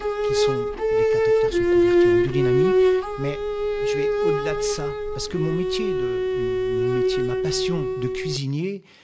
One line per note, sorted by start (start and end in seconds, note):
0.00 0.74 G#4
0.78 1.51 A4
1.51 2.27 F4
2.29 3.02 F#4
3.02 5.30 G#4
5.32 8.36 F#4